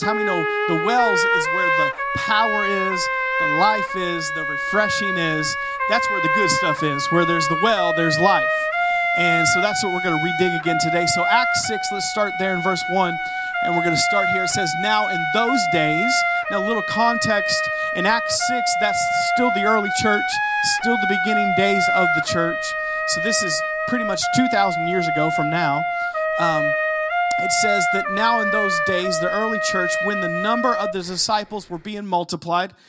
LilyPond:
\new Staff \with { instrumentName = "trumpet" } { \time 4/4 \tempo 4 = 62 gis'4 ais'8 c''8 cis''4 c''4 | cis''2 c''4 cis''4 | dis''4 f''4 fis''4 f''4 | fis''2 f''4 fis''4 |
f''4 dis''2 f''4~ | f''8 fis''8 gis''8 fis''8 f''4 dis''4~ | dis''4 f''2 dis''4 | f''4 d''4 dis''2 | }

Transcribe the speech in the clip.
How many know the wells is where the power is? The life is, the refreshing is. That's where the good stuff is. Where there's the well, there's life. And so that's what we're going to redig again today. So, Acts 6, let's start there in verse 1. And we're going to start here. It says, Now in those days, now a little context. In Acts 6, that's still the early church, still the beginning days of the church. So, this is pretty much 2,000 years ago from now. Um, it says that now in those days, the early church, when the number of the disciples were being multiplied,